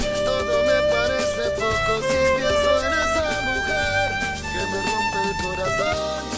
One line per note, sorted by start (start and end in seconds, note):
0.02 1.59 D5
1.59 2.00 E5
2.00 2.40 C5
2.41 2.81 D5
2.82 3.22 E5
3.23 4.42 G5
4.42 5.63 A5
5.64 5.83 E5
5.83 5.93 F5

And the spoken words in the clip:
Todo me parece poco si pienso en esa mujer que me rompe el corazón,